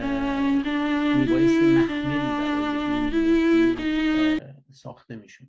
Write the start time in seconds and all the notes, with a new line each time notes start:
0.00 C#4
0.64 D4
1.26 E4
1.88 D4
3.12 E4
3.78 D#4